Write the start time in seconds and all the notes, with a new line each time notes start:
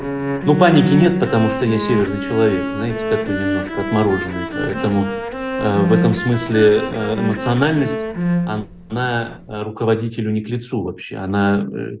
0.00 C#3
0.41 F#3
1.25 C4
1.65 G#3
2.06 C#4
2.88 A3
3.26 D4
3.68 E4
4.09 F4
4.32 E4
4.51 D4
4.73 C4
4.91 A#3
5.32 C4
5.74 F3
6.15 F4
6.32 E4
6.51 D4
6.74 C4
6.95 A#3
7.15 G3
7.36 C4
7.57 A#3
7.74 A3
8.15 F3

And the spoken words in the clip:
Ну, паники нет, потому что я северный человек, знаете, такой немножко отмороженный. Поэтому Э, в этом смысле э, эмоциональность, она э, руководителю не к лицу вообще, она